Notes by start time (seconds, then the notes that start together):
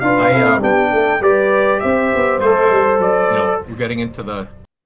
0.00 D4 F4 B4 F5
0.30 C4 E4 A4
0.58 B3 D4 G4 G5
0.92 A3 A4
1.20 G3 G4 B4 D5
1.80 C4 C5 E5
2.15 B3
2.40 A3 A4 C5
2.70 G3
2.98 F#3 D5